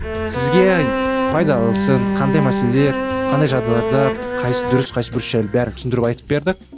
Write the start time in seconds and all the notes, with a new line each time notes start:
0.03 A3
0.33 B3
0.66 C4
1.37 G3
2.76 C4
3.47 A3
4.15 B3